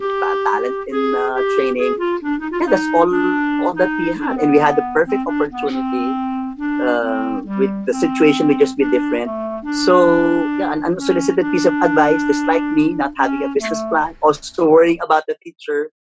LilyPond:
\new Staff \with { instrumentName = "clarinet" } { \time 4/4 \tempo 4 = 137 g'2 gis'4 g'4 | gis'8 f'8 d'8 dis'16 f'16 dis'4 d'4~ | d'8 dis'4 d'16 c'16 b4. c'8 | d'8 b8 c'2 d'4 |
c'4 g4 c'2 | d'4 a4 d'2~ | d'4 cis'4 d'2~ | d'2 cis'4 a4 | }